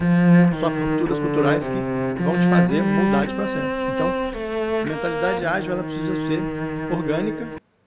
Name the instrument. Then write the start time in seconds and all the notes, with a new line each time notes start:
cello
0.00 F3
0.51 D#3
1.09 D3
1.61 C3
2.18 F3
2.69 G3
3.26 C4
4.33 A3
4.88 A#3
5.41 D#3